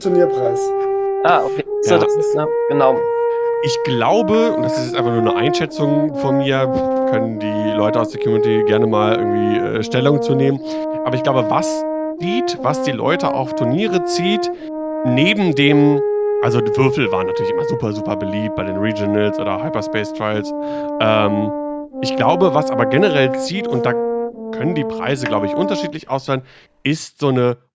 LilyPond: \new Staff \with { instrumentName = "horn" } { \time 4/4 \tempo 4 = 74 g'2 gis'4 ais'4~ | ais'4 dis'4 f'4 dis'8 cis'8 | c'4 dis'4 gis'4 f'4 | ais4 dis'2 f'8 c'8 |
cis'8 dis'8 f'4 dis'4 gis'4~ | gis'4 ais'4 dis'2~ | dis'4 d'2 c'4~ | c'4 ais4 a4 d'4 | }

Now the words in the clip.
Turnierpreis. Ah, okay. So, ja. das ist, ne, genau. Ich glaube, und das ist jetzt einfach nur eine Einschätzung von mir, können die Leute aus der Community gerne mal irgendwie äh, Stellung zu nehmen. Aber ich glaube, was zieht, was die Leute auf Turniere zieht, neben dem also die Würfel waren natürlich immer super, super beliebt bei den Regionals oder Hyperspace Trials. Ähm, ich glaube, was aber generell zieht, und da können die Preise, glaube ich, unterschiedlich ausfallen, ist so eine